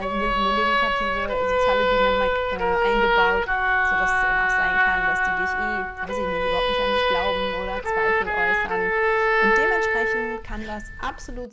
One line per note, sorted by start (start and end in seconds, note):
0.00 1.28 C#5
1.28 2.58 B4
2.59 3.46 A#4
3.46 6.07 F#4
6.08 7.82 B4
7.83 8.25 A4
8.25 8.68 G#4
8.69 10.43 A4